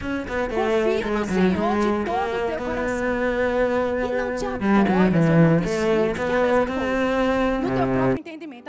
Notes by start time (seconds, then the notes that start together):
0.01 C#4
0.28 B3
0.50 A3
1.02 G#3
1.29 F#3
1.55 G#3
2.07 A#3
2.58 B3
4.60 G3
4.87 F#3
5.11 E3
5.64 A3
6.17 B3
6.67 C4
7.65 C3